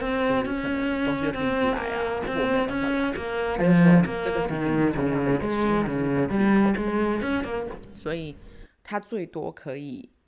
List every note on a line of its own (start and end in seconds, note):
0.00 0.45 C4
0.45 1.34 C#4
1.34 1.77 C4
1.77 2.22 A#3
2.27 2.68 C4
2.68 3.14 C#4
3.16 3.59 A#3
3.59 4.04 F3
4.05 4.49 A#3
4.49 4.94 D#3
4.96 5.41 C#3
5.41 5.86 G#3
5.86 6.29 C#3
6.29 6.74 G3
6.77 7.21 G#3
7.21 7.44 C#4
7.44 7.66 A#3